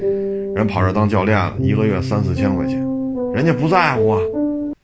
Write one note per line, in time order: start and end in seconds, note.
0.00 0.75 G3
0.75 1.54 G2
1.56 2.35 C3
2.35 3.14 C4
3.14 3.93 B3
3.94 4.33 A3
4.33 4.72 D4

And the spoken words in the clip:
人跑这当教练了，一个月三四千块钱，人家不在乎啊，